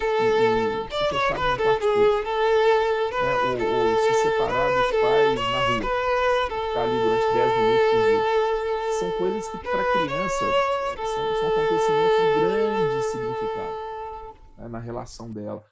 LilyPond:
\new Staff \with { instrumentName = "violin" } { \time 4/4 \tempo 4 = 134 a'2 d''8 cis''8 b'8 a'8 | gis'4 a'2 b'4 | a'2 b'4 a'4 | cis''4 b'4. a'4.~ |
a'1~ | a'4. b'4 cis''4.~ | cis''8 a'2.~ a'8~ | a'1 | }